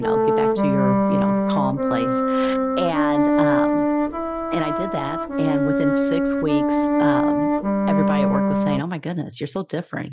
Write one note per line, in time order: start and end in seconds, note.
0.00 0.55 A3
0.55 1.73 G3
1.75 2.91 C4
2.91 4.09 D4
4.12 5.28 E4
5.28 6.45 C#4
6.45 7.61 D4
7.61 8.79 G3